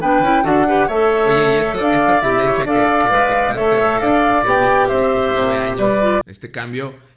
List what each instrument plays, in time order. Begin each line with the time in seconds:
0.00 bassoon B3, clarinet D4, oboe B4, flute G5
0.21 bassoon C#4, clarinet E4
0.42 bassoon D4, clarinet F#4, oboe A4, flute F#5
0.67 clarinet G4, oboe B4
0.87 bassoon A3, clarinet A4, oboe C#5, flute E5
1.77 bassoon D4, oboe D5, flute F5
2.20 bassoon E4, clarinet G4, flute E5
2.45 oboe C#5
2.64 bassoon D4, clarinet A4, oboe D5, flute F5
3.09 bassoon G#3, clarinet B4
3.54 bassoon A3, clarinet A4, oboe C#5, flute E5
3.99 bassoon D4, oboe D5, flute F5
4.44 bassoon B3, clarinet G4, flute G5
4.87 bassoon C4, oboe C5, flute E5
5.34 bassoon C3
5.77 bassoon G3, oboe B4, flute D5
6.01 clarinet F4